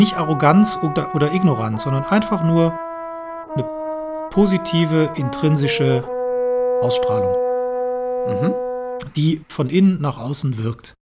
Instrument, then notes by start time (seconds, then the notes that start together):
trombone
0.00 F#4
1.75 E4
3.47 D#4
4.32 E4
5.17 C#4
5.59 A#3
6.04 B3